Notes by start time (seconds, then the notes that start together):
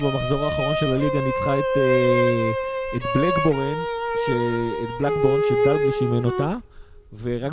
0.00 D#5
0.99 C5
3.00 C#5
3.52 A#4
5.02 G#4
6.24 F#4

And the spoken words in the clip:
במחזור האחרון של הליגה ניצחה את, אה, את בלקבורן, ש... את בלקבורן, שדלגליש אימן אותה, ורק